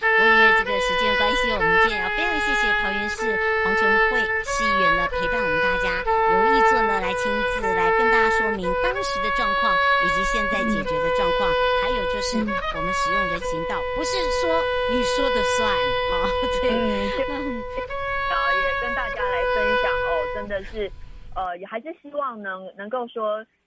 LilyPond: \new Staff \with { instrumentName = "oboe" } { \time 4/4 \tempo 4 = 94 a'4 b'4. a'8 gis'4~ | gis'4 a'2 cis''4 | b'4. a'4. b'4 | a'4. b'8 cis''2~ |
cis''4 b'2~ b'8 cis''16 dis''16 | cis''4 b'2.~ | b'1 | cis''2 b'2 | }